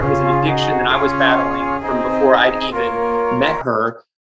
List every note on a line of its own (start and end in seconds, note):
0.00 0.89 C#3
0.00 0.46 C#4
0.00 0.46 F4
0.00 0.89 G#4
0.46 0.90 D#4
0.46 0.89 F#4
0.89 1.82 C#4
0.89 1.81 F4
0.89 2.71 G#4
0.89 1.80 C#5
1.81 2.73 C4
1.81 2.71 D#4
1.81 2.73 D#5
2.71 3.62 A#3
2.71 3.62 F4
2.71 3.62 A#4
2.71 3.62 C#5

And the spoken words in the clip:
It was an addiction that I was battling from before I'd even met her.